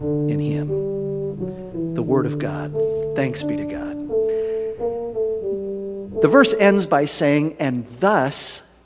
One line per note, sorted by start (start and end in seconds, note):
0.00 0.67 D3
0.67 1.35 G3
1.39 1.73 F#3
1.73 2.05 E3
2.05 2.73 D3
2.73 3.40 A3
3.40 4.08 D4
4.09 4.77 A3
4.79 5.13 A#3
5.13 5.41 A3
5.41 6.09 G3
6.14 6.82 A3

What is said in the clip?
in him. The Word of God. Thanks be to God. The verse ends by saying, And thus